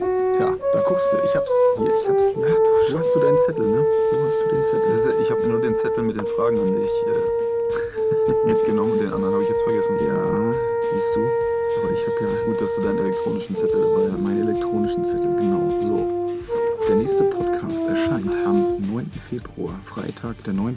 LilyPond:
\new Staff \with { instrumentName = "horn" } { \time 4/4 \tempo 4 = 102 fis'4 cis''4. b'8 a'8 g'8 | a'4 b'4 a'2~ | a'2~ a'8 ais'4.~ | ais'4. a'2 ais'8~ |
ais'1~ | ais'2. a'4 | f'1 | ais'8 a'8 g'8 f'8 e'4 f'4 | }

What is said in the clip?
Tja, da guckst du. Ich hab's hier, ich hab's hier. Ach, du Wo hast du deinen Zettel, ne? Wo hast du den Zettel? Ist, ja- ich habe mir nur den Zettel mit den Fragen an dich äh, mitgenommen und den anderen habe ich jetzt vergessen. Ja, siehst du. Aber ich habe ja Gut, dass du deinen elektronischen Zettel dabei hast. meinen elektronischen Zettel, genau. So. Der nächste Podcast erscheint am 9. Februar, Freitag, der 9.